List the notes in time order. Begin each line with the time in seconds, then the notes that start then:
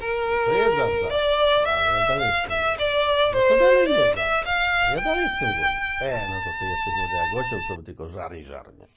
0.00 A#4
1.10 D5
1.65 E5
2.18 F5
2.49 E5
2.79 D5
3.33 C5
3.85 D5
4.16 E5
4.45 F5
4.96 G5
6.11 A5